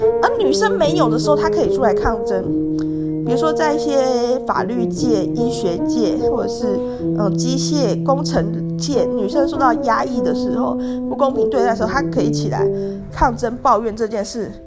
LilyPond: \new Staff \with { instrumentName = "tuba" } { \time 4/4 \tempo 4 = 148 ais4 g4 dis4 gis4 | g8 gis8 ais4 dis2 | ais2.~ ais16 fis8 f16~ | f16 dis4 ais4 dis'4 ais8.~ |
ais16 b4 e2~ e8.~ | e2 b4 e'8 dis'8 | cis'4 b2. | a8 g8 fis8 e8 d4 g4 | }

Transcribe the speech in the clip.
而女生没有的时候，她可以出来抗争。比如说，在一些法律界、医学界，或者是嗯机械工程界，女生受到压抑的时候、不公平对待的时候，她可以起来抗争、抱怨这件事。